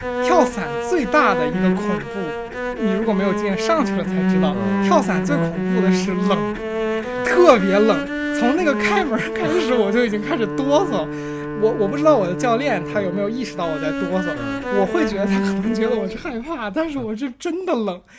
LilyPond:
\new Staff \with { instrumentName = "cello" } { \time 4/4 \tempo 4 = 119 b4 ais4 b4 fis8 gis8 | ais4 b8 a8 gis4 a8 g8 | fis4 g4 fis8 e8 fis4 | gis4 a4 b4 cis'4 |
d'4 gis4 a2 | d1~ | d2. cis'4 | d'8 cis'8 b8 a8 g4 a4 | }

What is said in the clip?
跳伞最大的一个恐怖，你如果没有经验上去了才知道，嗯跳伞最恐怖的是冷，特别冷。从那个开门开始，我就已经开始哆嗦。我我不知道我的教练他有没有意识到我在哆嗦，嗯我会觉得他可能觉得我是害怕，但是我是真的冷，